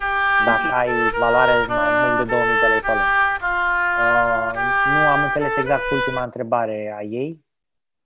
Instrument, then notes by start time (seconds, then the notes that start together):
oboe
0.00 G4
0.86 A4
1.12 A#4
1.68 D4
2.27 A4
2.83 G4
3.40 F4
4.54 G4
5.39 A4
5.64 B4